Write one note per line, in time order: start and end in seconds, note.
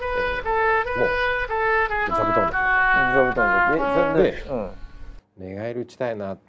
0.00 0.42 B4
0.44 0.85 A4
0.85 1.47 B4
1.48 1.89 A4
1.89 2.09 G#4
2.09 2.51 E4
2.52 3.35 F#4
3.36 3.76 F4
3.76 4.18 C#4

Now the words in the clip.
えーもうもう座布団の状態で。座布団上でそれででうん。寝返り打ちたいな。